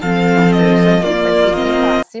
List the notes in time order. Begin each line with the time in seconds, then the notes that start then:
0.00 F3 C4 A4 F5
0.52 D#5
1.01 A#3 F4 D5
1.53 C4 D#5